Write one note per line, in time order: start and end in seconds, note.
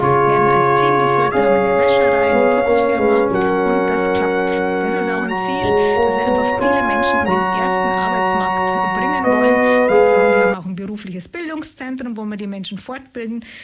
0.00 1.33 C#3
0.00 1.31 F4
0.00 1.34 G#4
0.00 1.31 C#5
1.31 2.32 C#4
1.31 2.63 G#4
1.31 2.99 C#5
1.31 3.29 F5
2.32 2.65 B3
2.65 2.97 A#3
2.65 5.29 C#4
2.97 3.30 G#3
2.97 3.31 B4
3.31 5.62 F#3
3.31 5.28 A#4
3.31 5.28 F#5
5.28 6.59 F#4
5.28 9.24 C#5
5.28 6.60 A#5
5.62 5.95 G#3
5.95 6.24 A#3
6.24 6.57 B3
6.59 7.26 C#4
6.59 7.25 F4
6.59 7.25 G#5
7.25 9.23 F#3
7.25 9.89 F#4
7.25 9.23 A#5
9.23 9.88 B3
9.23 10.54 B4
9.23 9.88 D#5
9.88 10.54 G#3
9.88 10.54 G#4
9.88 10.54 F5